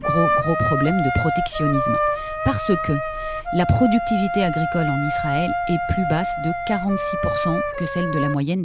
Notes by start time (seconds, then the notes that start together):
0.02 D5
0.41 D#5
0.84 F5
1.52 D#5
1.72 D5
2.14 D#5
3.44 F5
6.87 D5
7.73 C#5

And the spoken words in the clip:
gros, gros problème de protectionnisme. Parce que la productivité agricole en Israël est plus basse de 46% que celle de la moyenne